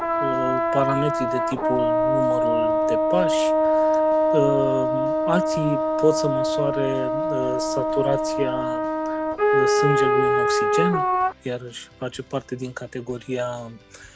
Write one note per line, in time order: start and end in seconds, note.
0.00 1.56 E4
1.60 9.38 D#4
9.38 10.92 G#4
10.92 11.31 F#4